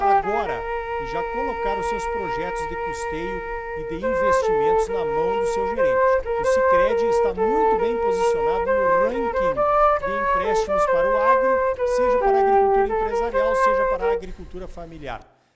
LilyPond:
\new Staff \with { instrumentName = "flute" } { \time 4/4 \tempo 4 = 135 g'8 gis'8 ais'2.~ | ais'1~ | ais'4 c''4 a'4 ais'4~ | ais'4 c''4 ais'8 c''4 ais'8~ |
ais'8 a'4 ais'2 c''8~ | c''8 ais'8 c''8 d''4 cis''4 a'8 | d''8 c''2 b'4 g'8~ | g'4 a'8 ais'8 c''4. ais'8 | }